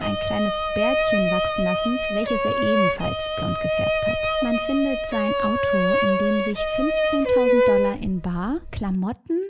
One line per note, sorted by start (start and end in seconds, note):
0.00 2.26 D#5
2.26 2.96 C#5
3.00 5.11 D#5
5.11 6.53 C#5
6.55 7.24 D#5
7.24 7.95 B4